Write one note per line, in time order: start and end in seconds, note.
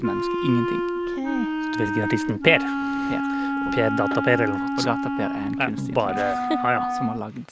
0.00 1.20 F4
1.22 2.38 D#4
2.38 5.98 C#4
5.99 7.19 B3